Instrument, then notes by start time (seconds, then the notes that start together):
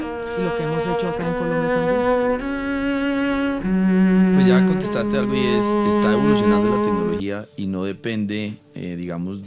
cello
0.00 A#3
1.21 B3
2.39 C#4
3.63 F#3
4.82 G#3